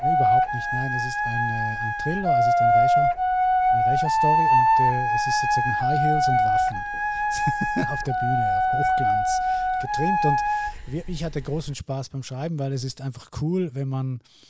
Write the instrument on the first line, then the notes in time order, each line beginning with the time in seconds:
flute
0.00 F#5
0.46 G#5
2.24 F5
3.14 F#5
4.04 A5
4.91 G#5
5.80 F#5
6.71 G#5
8.06 F#5
9.84 G#5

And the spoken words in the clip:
Ja, überhaupt nicht. Nein, es ist ein, äh, ein Thriller, es ist ein Rächer eine Rächer-Story und äh, es ist sozusagen High Heels und Waffen auf der Bühne, auf Hochglanz getrimmt. Und wir, ich hatte großen Spaß beim Schreiben, weil es ist einfach cool, wenn man